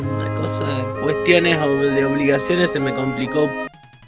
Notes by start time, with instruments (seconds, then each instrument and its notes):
0.00 tuba G#2, trombone C4, horn D#4, trumpet G#4
0.94 tuba G#3, horn G#4, trumpet D#5
1.39 tuba A#3, trombone C#4
1.89 tuba C4, trombone D#4
2.29 tuba G#3, trombone C4
2.77 trombone C#4, tuba C#4, trumpet F5
3.25 tuba C4, trombone D#4, trumpet D#5